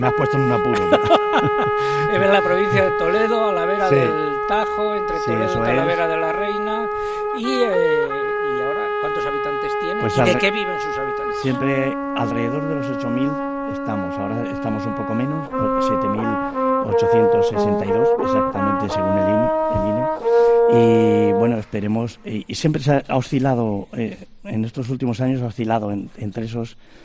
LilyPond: \new Staff \with { instrumentName = "trombone" } { \time 4/4 \tempo 4 = 89 gis'1~ | gis'1~ | gis'2. g'8 ais'8 | gis'1~ |
gis'4 cis'2.~ | cis'2. c'4 | cis'8 c'8 ais4 gis8 ais8 c'8 cis'8 | dis'2 ais2 | }